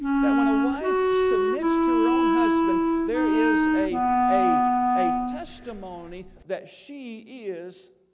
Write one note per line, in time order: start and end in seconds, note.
0.00 0.77 C#4
0.80 1.57 F#4
1.58 3.10 E4
3.10 3.87 D#4
3.89 5.43 B3